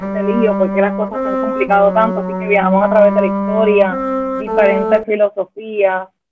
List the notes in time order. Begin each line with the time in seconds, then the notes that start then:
0.00 G3
1.12 C4
1.67 F#3
2.79 G3
3.88 C4
4.45 A3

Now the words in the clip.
este lío, porque las cosas se han complicado tanto, así que viajamos a través de la historia, diferentes filosofías,